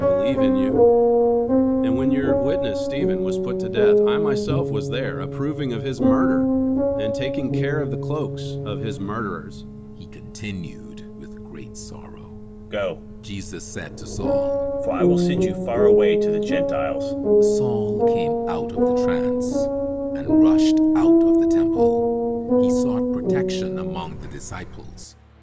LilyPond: \new Staff \with { instrumentName = "tuba" } { \time 4/4 \tempo 4 = 80 cis'8 c'8 ais4 c'4 cis'4 | fis4 gis4 cis2 | c'4 cis'4 cis2 | gis1~ |
gis2. cis'4 | f8 fis8 gis4 cis'4 gis4 | ais4 b4 cis'4 dis'4 | e'4 ais4 b4 fis4 | }